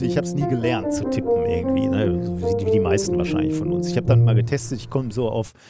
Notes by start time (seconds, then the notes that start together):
0.00 F3
0.40 F4
0.61 E4
0.83 D4
1.03 C4
1.25 A#3
1.63 C4
2.01 F3
2.42 A#3
2.63 A3
2.84 G3
3.06 F3
3.26 D#3
3.64 F3
4.06 A#2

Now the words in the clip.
Ich habe es nie gelernt zu tippen irgendwie. Ne? Wie, die, wie die meisten wahrscheinlich von uns. Ich habe dann mal getestet. Ich komme so auf,